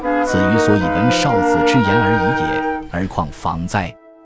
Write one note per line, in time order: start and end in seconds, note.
0.00 0.52 B3
0.00 0.27 D4
0.00 0.25 G#4
0.00 0.27 F5
0.25 1.30 D#4
0.25 0.77 F#4
0.25 0.78 D#5
0.52 0.78 A#3
0.79 1.05 G#3
0.79 1.28 B4
0.79 1.82 F5
1.05 1.30 F3
1.28 1.81 A#3
1.28 1.82 D4
1.28 2.84 A#4
1.81 2.85 D#3
1.81 2.86 D#4
1.81 2.85 G5